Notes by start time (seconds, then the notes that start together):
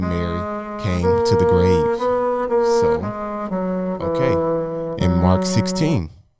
0.00 G#3
1.01 A#3
1.97 B3
2.49 A#3
3.01 G#3
3.50 F#3
3.98 E3
4.98 F#3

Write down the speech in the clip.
Mary came to the grave. So, okay. In Mark 16,